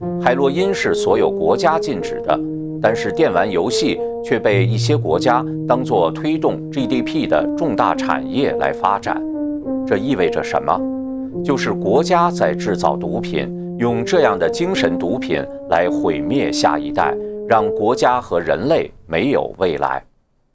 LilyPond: \new Staff \with { instrumentName = "tuba" } { \time 4/4 \tempo 4 = 106 f4 ais8 gis8 g4 gis8 ais8 | dis4 ais4. a8 ais4 | ais,4 dis2. | dis'4 d'4 c'4 ais4 |
dis'8 d'8 c'4 ais4 c'4 | f1~ | f8 g8 a8 ais8 c'4 cis'4 | d'2 gis4 a4 | }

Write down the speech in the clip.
海洛因是所有国家禁止的，但是电玩游戏。却被一些国家当作推动 GDP 的重大产业来发展，这意味着什么？就是国家在制造毒品，用这样的精神毒品来毁灭下一代，让国家和人类没有未来。